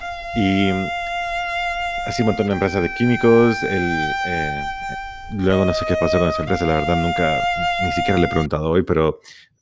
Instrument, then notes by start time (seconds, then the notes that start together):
violin
0.00 F5
2.51 G5
5.50 D#5
6.46 F5